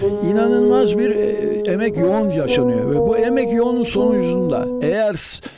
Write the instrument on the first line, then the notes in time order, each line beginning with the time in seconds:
tuba
0.00 G#3
1.95 C#4
2.47 B3
2.93 A#3
3.96 B3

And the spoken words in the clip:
inanılmaz bir emek yoğun yaşanıyor ve bu emek emek yoğunun sonucunda eğer